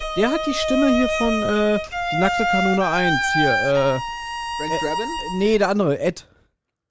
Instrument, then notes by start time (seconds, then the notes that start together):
violin
0.00 D#5
1.91 F5
2.79 G5
3.74 A#5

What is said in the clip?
der hat die Stimme hier von äh, Die nackte Kanone 1 hier, Frank Äh, Drabin? äh, nee, der andere, Ed.